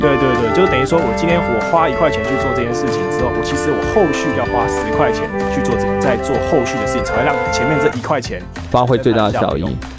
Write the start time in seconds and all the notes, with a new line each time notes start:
0.00 D4 F4 A4 D5
0.42 G4 E5
0.89 G3 A4 D5 F5
1.74 A3 C#5 E5
2.22 G4
2.62 D3 F4 A4 D5
3.50 D4
3.97 C4 E4
4.40 B3 D4 G4
4.84 A3 A4
5.28 G3 G4 B4
6.16 C4 C5 E5
7.04 B3 A4 F5
7.48 A3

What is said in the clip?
对对对，就是等于说我今天我花一块钱去做这件事情之后，我其实我后续要花十块钱去做这，再做后续的事情，才会让前面这一块钱发挥最大的效益。